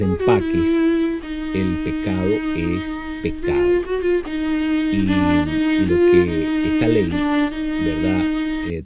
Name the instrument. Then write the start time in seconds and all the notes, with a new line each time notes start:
viola
0.01 G#4
0.19 F#4
0.39 E4
1.22 D#4
3.43 F4
3.85 F#4
4.01 F4
4.25 D#4
5.07 D4
5.46 D#4
5.88 F4
6.27 D#4
7.11 D4
7.51 D#4